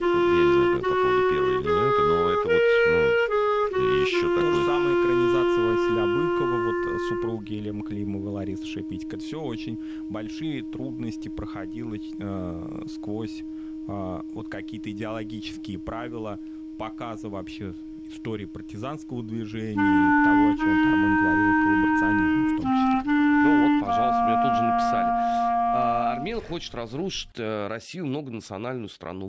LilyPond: \new Staff \with { instrumentName = "clarinet" } { \time 4/4 \tempo 4 = 73 f'4 fis'4 gis'4 ais'4 | gis'8 fis'8 f'2.~ | f'4 dis'2.~ | dis'1~ |
dis'1~ | dis'1 | d'4 dis'2~ dis'8 c'8 | d'4 ais2. | }